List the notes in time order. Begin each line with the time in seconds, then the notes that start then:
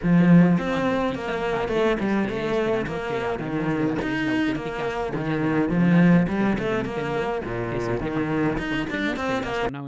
0.02 F3
0.57 C4
1.15 A#3
1.68 A3
2.00 G3
2.28 A3
2.86 A#3
3.39 D#3
4.02 D#4
4.55 A#3
5.14 D#3
5.69 F3
6.28 G3
6.58 A3
6.84 A#3
7.44 A#2
8.00 D#3
8.57 D#4
8.89 D4
9.16 C4
9.43 A#3